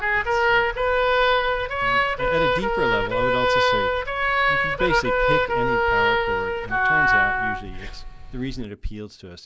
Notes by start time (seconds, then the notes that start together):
0.00 G#4
0.25 A#4
0.75 B4
1.69 C#5
2.18 B4
2.61 A#4
3.10 B4
4.06 C#5
4.78 B4
4.89 A#4
5.04 B4
5.48 A#4
6.69 F#4